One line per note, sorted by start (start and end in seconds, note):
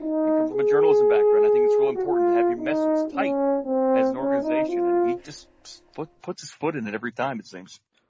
0.00 0.50 D#4
0.50 1.94 G#4
1.94 2.05 F#4
2.05 2.57 F4
2.58 3.10 D#4
3.12 3.63 C#4
3.63 4.15 C4
4.16 4.42 C#4
4.42 4.67 D#4
4.67 5.20 F4